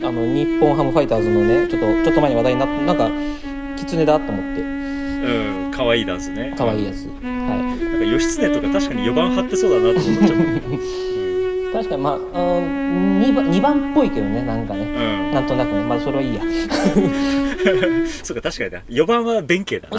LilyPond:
\new Staff \with { instrumentName = "viola" } { \time 4/4 \tempo 4 = 106 e'2 f'4 e'4 | d'2 cis'2~ | cis'1~ | cis'8. b4 e'4 d'8 cis'8 b16~ |
b8. fis'4 e'4 fis'4~ fis'16~ | fis'4.~ fis'16 cis'2~ cis'16~ | cis'2 d'2~ | d'4 e'8 d'8 cis'4 fis'8 e'8 | }